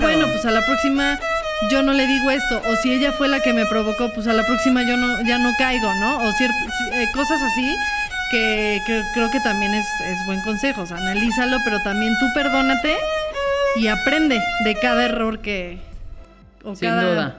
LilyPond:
\new Staff \with { instrumentName = "violin" } { \time 4/4 \tempo 4 = 126 dis''4 e''4 fis''8 e''8 dis''4 | gis''4 fis''8 e''8 dis''2~ | dis''4 e''4 fis''4 gis''4 | a''4 gis''4 fis''8 gis''8 a''4 |
gis''4 fis''4 gis''2~ | gis''2. fis''8 gis''16 a''16 | gis''4 fis''4 f''4 dis''4 | cis''4 fis''4 f''4 dis''4 | }